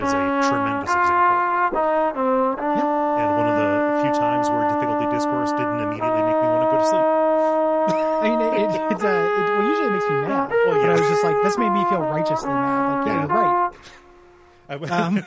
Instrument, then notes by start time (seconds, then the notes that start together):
trombone
0.00 C#4
0.86 F4
1.74 D#4
2.14 C4
2.58 D4
5.99 D#4
9.00 G#4
10.27 C#4
10.50 A#4
10.71 G#4
11.57 F4
11.99 D#4
12.43 C#4
13.28 F4